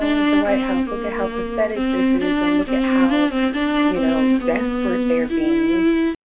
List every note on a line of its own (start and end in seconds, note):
0.01 0.45 D4
0.45 0.86 C4
0.86 1.74 A#3
1.75 2.19 C4
2.20 2.65 D4
2.67 3.10 C4
3.10 3.30 D4
3.30 3.52 C4
3.53 3.94 D4
3.94 4.38 C4
4.40 5.28 B3
5.29 6.15 E4